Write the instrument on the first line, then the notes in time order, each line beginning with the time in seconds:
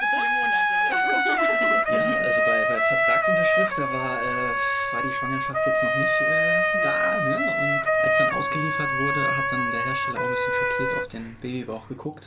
trumpet
0.00 G#5
0.91 F#5
1.38 E5
1.85 D#5
2.76 E5
3.22 D#5
3.69 C#5
5.53 D#5
7.37 E5
7.85 D#5
8.30 C#5
10.15 B4